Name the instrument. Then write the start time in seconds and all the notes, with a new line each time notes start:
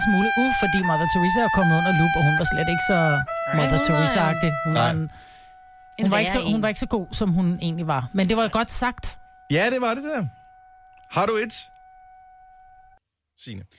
trumpet
0.00 G5
0.82 A5
1.60 G5
2.43 F#5
3.26 E5
4.87 F#5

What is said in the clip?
smule u, fordi Mother Teresa er kommet under lup, og hun var slet ikke så Mother hun var Teresa-agtig. Hun, var en, hun, var ikke så, hun var ikke så god, som hun egentlig var. Men det var godt sagt. Ja, det var det der. Har du et? Signe.